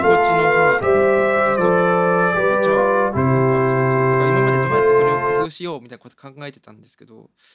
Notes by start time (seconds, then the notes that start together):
0.00 A3 F4 A4 F5
0.41 B4
0.80 G3 G4 C5 E5
1.56 F3 A4 D5
2.34 G3 G4 B4
2.75 F4
3.12 C3 E4 G4 C5
4.69 A3 F4 A4